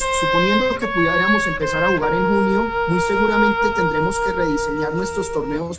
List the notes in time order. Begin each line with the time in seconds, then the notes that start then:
0.00 C5
0.80 C#5
1.60 C5
2.00 A#4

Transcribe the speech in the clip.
Suponiendo que pudiéramos empezar a jugar en junio, muy seguramente tendremos que rediseñar nuestros torneos